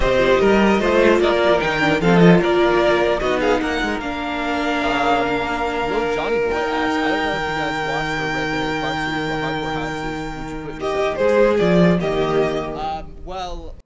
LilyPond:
<<
  \new Staff \with { instrumentName = "violin" } { \time 4/4 \tempo 4 = 150 dis''2. d''4 | g''4 f''8 dis''8 d''2 | dis''8 f''8 fis''4 f''2~ | f''1~ |
f''16 g''2.~ g''8.~ | g''1~ | g''2. dis''4 | c''4 d''4 dis''2 | }
  \new Staff \with { instrumentName = "violin" } { \time 4/4 c''4 ais'4 c''4 ais'4~ | ais'4 a'4 ais'2 | fis'8 gis'8 ais'2.~ | ais'1~ |
ais'1~ | ais'1~ | ais'2. g'4 | gis'2 g'2 | }
  \new Staff \with { instrumentName = "viola" } { \time 4/4 g'2 f'2 | dis'8 d'8 c'8 f'2~ f'8 | dis'2 d'2~ | d'1~ |
d'16 dis'2.~ dis'8.~ | dis'1~ | dis'1~ | dis'4 f'4 ais2 | }
  \new Staff \with { instrumentName = "cello" } { \time 4/4 c'4 g4 a4 ais4 | dis4 f4 ais2 | b4 ais8 gis8 ais2~ | ais1~ |
ais16 dis'2 dis4.~ dis16~ | dis1~ | dis1 | gis4 f4 dis2 | }
>>